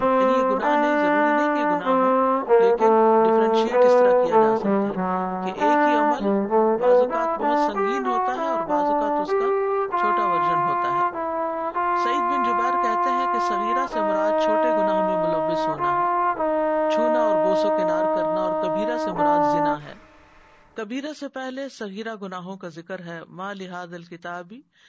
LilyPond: \new Staff \with { instrumentName = "trombone" } { \time 4/4 \tempo 4 = 97 c'4 d'2 c'4 | ais8 a4. b4 a8 g8 | fis4 d'4 g8 a8 b8 e'8 | d'8 g'8 fis'8 e'8 d'4 g'4 |
f'2 e'4 f'4~ | f'2~ f'8 dis'4.~ | dis'4. f'4 dis'4.~ | dis'2. d'4 | }